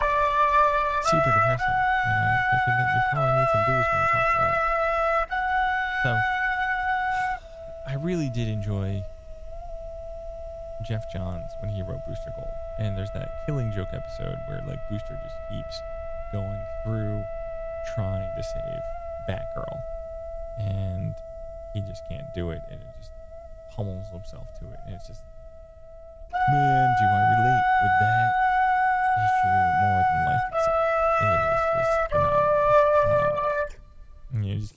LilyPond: \new Staff \with { instrumentName = "flute" } { \time 4/4 \tempo 4 = 57 d''4 e''8 fis''4. e''4~ | e''4 fis''2 e''4~ | e''1~ | e''1~ |
e''1~ | e''1~ | e''4 fis''2.~ | fis''4 e''4. d''4. | }